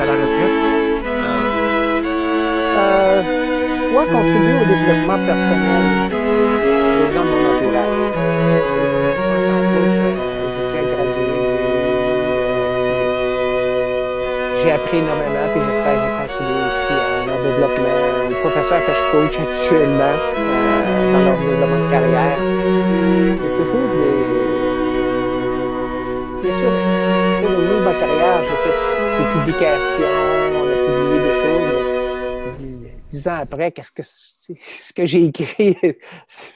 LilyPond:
<<
  \new Staff \with { instrumentName = "violin" } { \time 4/4 \tempo 4 = 59 a'4 e''4 fis''2 | gis''4 fis''4 e''4 dis''4 | cis''2 dis''2~ | dis''2. e''4 |
fis''4 dis''4 e''4 dis''4 | e''8 dis''8 cis''2 b'4~ | b'2 cis''4 dis''4 | e''4 fis''8 e''8 dis''2 | }
  \new Staff \with { instrumentName = "violin" } { \time 4/4 e'4 b'4 cis''4 b'4~ | b'4. ais'8 gis'4 fis'8 b'8~ | b'4 ais'4 b'2~ | b'1 |
cis''4 b'4 cis''4 b'4~ | b'2 ais'4 fis'4~ | fis'2 ais'4 b'4~ | b'4 cis''4 b'2 | }
  \new Staff \with { instrumentName = "viola" } { \time 4/4 cis'4 b8 e'4. dis'4 | e'8 dis'8 cis'4 b8 cis'8 dis'8 e'16 fis'16 | gis'4 fis'2.~ | fis'2. gis'4 |
fis'1 | e'8 fis'8 gis'4 fis'8 e'8 dis'4~ | dis'2 fis'2 | gis'4 fis'2. | }
  \new Staff \with { instrumentName = "cello" } { \time 4/4 a4 gis4 a4 b4 | e4 fis4 gis8 ais8 b8 gis8 | e8 cis8 fis4 b,2~ | b,2 b8 ais8 gis4 |
ais4 b4 ais4 b8 ais8 | gis8 fis8 e4 fis4 b,4~ | b,2 fis4 b4 | ais8 gis8 ais4 b2 | }
>>